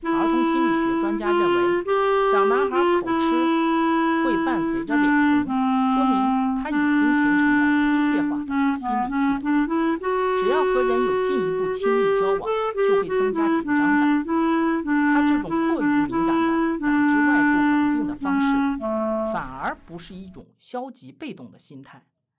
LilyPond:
\new Staff \with { instrumentName = "clarinet" } { \time 4/4 \tempo 4 = 99 e'2 f'4 g'4~ | g'8 f'8 e'2. | d'4 c'2 d'4~ | d'2 cis'8 b8 cis'8 d'8 |
e'8 fis'2. g'8~ | g'8 a'8 g'8 fis'8 e'8 d'4 e'8~ | e'8 d'4 e'8 d'8 e'4~ e'16 d'16~ | d'2 cis'4 a4 | }